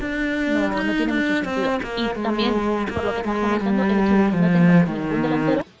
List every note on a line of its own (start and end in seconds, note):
0.00 0.72 D4
0.73 1.09 D#4
1.09 1.44 D4
1.44 1.80 C4
1.82 2.15 A#3
2.15 2.87 G#3
2.89 3.24 A#3
3.24 3.60 G#3
3.60 4.32 G3
4.32 4.86 F3
4.86 5.59 D#3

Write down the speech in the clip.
No, no tiene mucho sentido. Y también, por lo que estás comentando, el hecho de que no tenemos ningún delantero,